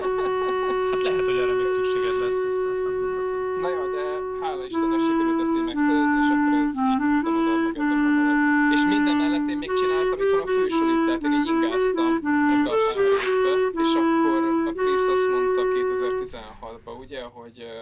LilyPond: \new Staff \with { instrumentName = "clarinet" } { \time 4/4 \tempo 4 = 118 fis'1~ | fis'1~ | fis'4~ fis'16 e'2 d'8.~ | d'4~ d'16 c'8 d'8 e'4 d'8.~ |
d'2. fis'4 | g'8 fis'8 e'4 d'8 e'8 fis'8 e'8 | d'4 a'8 g'8 fis'4 e'4~ | e'4 fis'2. | }